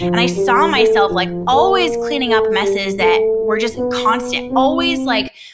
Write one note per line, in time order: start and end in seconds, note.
0.00 0.35 F3
0.35 0.73 G3
0.75 1.09 A3
1.09 1.47 F3
1.51 2.26 A#3
2.26 2.60 A3
2.60 2.98 G3
2.99 3.74 A3
3.76 4.50 B3
4.50 5.25 C4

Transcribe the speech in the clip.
And I saw myself like always cleaning up messes that were just constant, always like,